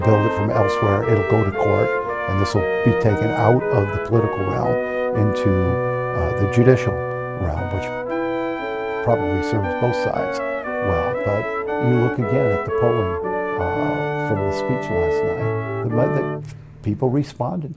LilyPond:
<<
  \new Staff \with { instrumentName = "trumpet" } { \time 4/4 \tempo 4 = 117 c''4 d''4 e''4 f''4 | d''4 dis''4 fis''4 b'4 | cis''4 dis''4 d''2~ | d''2~ d''8. fis''4 g''16~ |
g''4.~ g''16 fis''4 g''4 fis''16~ | fis''16 e''8 d''4 e''4 fis''4 e''16~ | e''8. cis''4 d''8. fis''4. | e''2. d''4 | }
  \new Staff \with { instrumentName = "horn" } { \time 4/4 g'8 a'8 ais'2 c''4 | ais'2. gis'4 | fis'1~ | fis'2~ fis'8. b'4~ b'16~ |
b'8. a'2 b'4 cis''16~ | cis''8. b'4. a'4. b'16~ | b'8. a'2.~ a'16 | b'4 a'4. g'8 fis'4 | }
  \new Staff \with { instrumentName = "trombone" } { \time 4/4 dis'4 f'4 g'4 f'4~ | f'4 ais4 dis'4. e'8 | dis'8 cis'8 b2.~ | b2~ b8. dis'4 e'16~ |
e'4.~ e'16 d'2 cis'16~ | cis'8. fis'4 e'4 d'8 cis'8 b16~ | b8. e'4 d'2~ d'16~ | d'2 cis'4 a4 | }
  \new Staff \with { instrumentName = "tuba" } { \time 4/4 c'4 ais4 a8 g8 a4 | ais4 fis8 f8 dis4 gis4 | ais4 b2 b,4~ | b,2~ b,8. b4 e'16~ |
e'8. cis'4 d'4 b4 ais16~ | ais8. b4 cis'4 d'4 gis16~ | gis8. a4 fis4 d4~ d16 | g4 a4 a,4 d4 | }
>>